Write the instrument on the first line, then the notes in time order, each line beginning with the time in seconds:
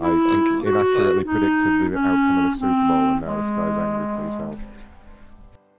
clarinet
0.00 E4
0.62 F#4
1.23 D#4
1.91 C#4
2.57 C4
3.23 G#3